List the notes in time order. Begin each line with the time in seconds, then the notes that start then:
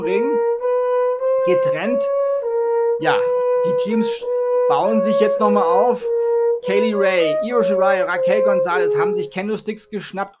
0.00 A#4
0.60 B4
1.19 C5
1.82 C#5
2.42 A#4
3.00 B4
3.89 A#4
4.21 B4
4.80 C#5
5.38 B4
6.01 A#4
6.63 B4
6.92 C#5
7.19 D#5
7.50 C#5
8.12 C5
8.71 G#4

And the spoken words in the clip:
Ring getrennt. Ja, die Teams bauen sich jetzt nochmal auf. Kaylee Ray, Io Shirai, Raquel Gonzalez haben sich Candlesticks geschnappt